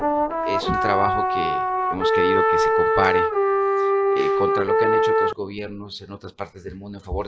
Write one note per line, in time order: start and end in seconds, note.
0.00 0.29 D4
0.29 0.63 E4
0.64 1.97 F#4
2.00 3.32 A4
3.32 4.65 G4
4.66 5.33 A4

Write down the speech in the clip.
Es un trabajo que hemos querido que se compare eh, contra lo que han hecho otros gobiernos en otras partes del mundo en favor